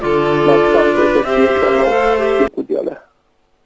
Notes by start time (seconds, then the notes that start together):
0.00 D3 F4 A4 D5
0.65 D4
0.94 B4
1.23 C4 G4 C5 E5
1.57 A#3
1.84 A3 A4 F5
2.17 G4 E5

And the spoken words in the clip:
Maar tans is dit meestal nog sleepmodelle.